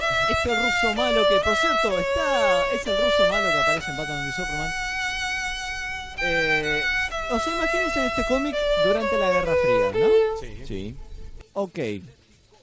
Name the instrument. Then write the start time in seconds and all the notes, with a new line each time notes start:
violin
0.00 E5
0.47 F5
0.96 D5
1.43 E5
1.89 C#5
2.86 D5
3.31 E5
3.80 F#5
6.17 G5
6.62 F#5
7.11 E5
8.52 D5
9.00 C#5
9.45 B4
9.93 A4